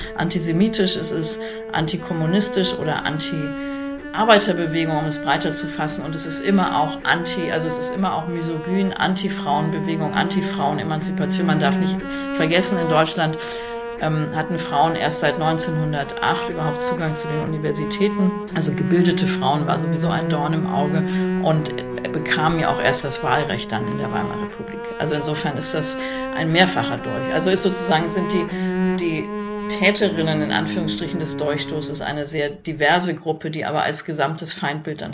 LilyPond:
\new Staff \with { instrumentName = "cello" } { \time 4/4 \tempo 4 = 60 a2 b4 cis'4 | d'2 cis'4 b4 | ais4 g2 fis4 | cis'8 b8 ais4 b2 |
ais8 b8 ais8 gis4 fis4 e8~ | e8 fis4 b,4 b8 ais8 gis8~ | gis8 ais4 c'4 cis'8 c'8 ais8 | gis8 fis8 gis4 gis,4 cis4 | }